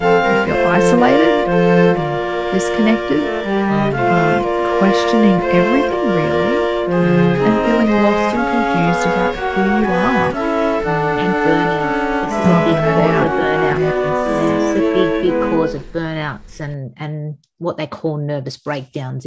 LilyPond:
<<
  \new Staff \with { instrumentName = "clarinet" } { \time 4/4 \tempo 4 = 122 f''4 c''4 d''4 c''4 | d''2.~ d''8 dis''8 | f''4 d''2 c''4 | d''2 c''4 dis''4~ |
dis''4 f''2 fis''4 | gis''4 e''4 fis''2~ | fis''4 e''2 fis''4 | d''2 cis''4 b'4 | }
  \new Staff \with { instrumentName = "viola" } { \time 4/4 a'8 ais'8 c''8 a'8 ais'4 a'4 | ais'1 | c''4 ais'2 c''4 | ais'2 gis'4. ais'8 |
c''4 cis''2. | b'4 a'2.~ | a'4 b'4 a'8 g'8 fis'4~ | fis'4 e'2. | }
  \new Staff \with { instrumentName = "saxophone" } { \time 4/4 c'4 f'2.~ | f'2. g'4 | f'1~ | f'2. dis'4 |
gis'2. fis'4~ | fis'4 e'4 d'2~ | d'2 cis'2 | b2 a4 b4 | }
  \new Staff \with { instrumentName = "cello" } { \time 4/4 f8 g8 a8 f8 ais4 f4 | ais2~ ais8 a8 g4 | a4 ais2 a4 | ais2 f4 c'4 |
gis4 cis'4 b4 ais4 | b4 cis'4 d'2 | cis'4 gis4 a4 ais4 | b4 gis4 a4 gis4 | }
>>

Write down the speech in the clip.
You feel isolated, mm, disconnected, mm, um, questioning everything really, mm, and feeling lost and confused about who you are. mm. and burnout this is Oh, a big cause of burnout Yes. Yeah, it's a big, big cause of burnouts and and what they call nervous breakdowns,